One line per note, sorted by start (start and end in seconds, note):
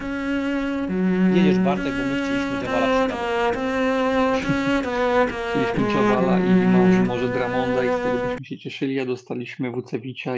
0.00 0.88 C#4
0.88 1.76 F#3
1.76 2.65 C#4
2.65 3.09 C4
3.09 3.53 A#3
3.54 4.42 C4
4.42 4.84 C#4
4.84 5.28 B3
5.29 5.74 A#3
5.77 6.18 G#3
6.18 7.05 F#3
7.05 8.38 B3